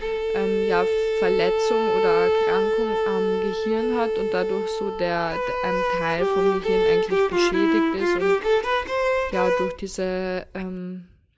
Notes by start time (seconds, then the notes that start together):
0.00 A4
5.30 B4
6.18 G4
6.63 A4
7.09 G4
7.31 F4
7.53 E4
7.99 F4
8.19 G4
8.43 A4
8.63 B4
8.87 C5
9.32 B4